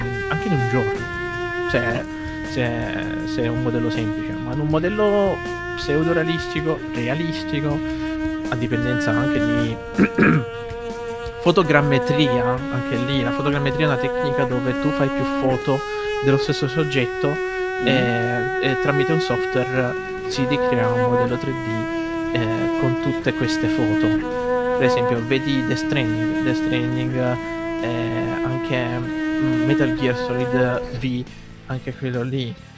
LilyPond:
\new Staff \with { instrumentName = "cello" } { \time 4/4 \tempo 4 = 62 g'4 f'4 dis'2~ | dis'4 f'2 dis'4~ | dis'4 d'4 ais2 | b4 cis'4 b4 cis'4 |
gis'4 fis'2.~ | fis'4 b4 e'2 | dis'4 b4 dis'2 | e'2 dis'4 b4 | }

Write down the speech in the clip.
anche in un giorno se, se, se è un modello semplice ma in un modello pseudo realistico realistico a dipendenza anche di fotogrammetria, anche lì la fotogrammetria è una tecnica dove tu fai più foto dello stesso soggetto Mm. e, e tramite un software si ricrea un modello 3D eh, con tutte queste foto. Per esempio, vedi The Stranding, The Stranding eh, anche mm, Metal Gear Solid V, anche quello lì